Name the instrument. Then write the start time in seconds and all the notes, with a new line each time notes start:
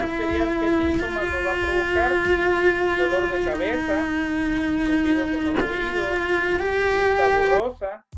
cello
0.00 E4
0.99 F4
3.52 D#4
5.60 F4
6.59 G4